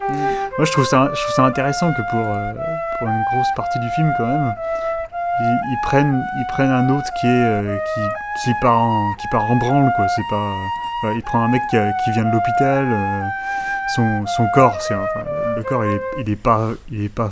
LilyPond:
\new Staff \with { instrumentName = "flute" } { \time 4/4 \tempo 4 = 118 g'4 c''4 d''4 f''4~ | f''4 e''4 g''4 f''4~ | f''4 e''4 f''4 gis''4 | fis''2 f''4 dis''4 |
gis''4 ais''4 gis''4 f''4 | ais''2 gis''4 fis''4 | f''4 gis''4 g''2 | f''4 dis''4 d''8. c''4~ c''16 | }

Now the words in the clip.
Mm. Moi, je trouve ça, je trouve ça intéressant que pour, euh, pour une grosse partie du film, quand même, ils, ils prennent, ils prennent un autre qui, est, euh, qui, qui, part en, qui part en branle, quoi. C'est pas... euh, il prend un mec qui, a- qui vient de l'hôpital. euh, son, son corps, c'est enfin, le corps il est, il est pas il est pas